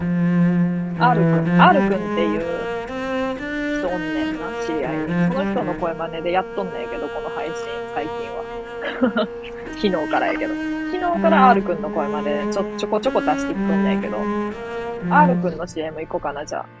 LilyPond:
\new Staff \with { instrumentName = "cello" } { \time 4/4 \tempo 4 = 124 f2 e4 f8 g8 | gis4 ais4 c'4 d'4 | dis'4 ais4 dis8 f8 g8 dis8 | ais1~ |
ais1 | dis'2. g4 | gis2. cis'4 | g4 gis4 ais4 f4 | }